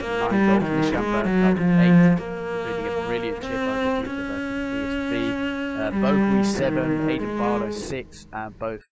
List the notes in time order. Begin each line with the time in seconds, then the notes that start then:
0.00 A#3
0.30 G3
0.60 D#3
0.95 G#3
1.25 F#3
1.58 F3
2.17 A#3
3.42 C4
4.05 C#4
5.91 G3
6.58 D#3
7.18 G#3